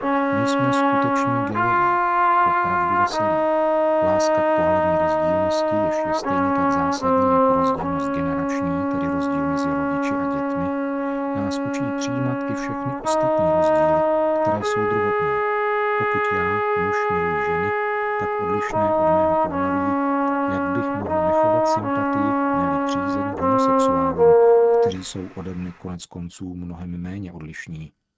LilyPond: \new Staff \with { instrumentName = "trombone" } { \time 4/4 \tempo 4 = 77 cis'2 f'2 | dis'1 | cis'4 c'4 cis'2~ | cis'1~ |
cis'8. dis'2 gis'4~ gis'16~ | gis'1 | dis'4 cis'2 dis'4 | cis'2 c'4 ais4 | }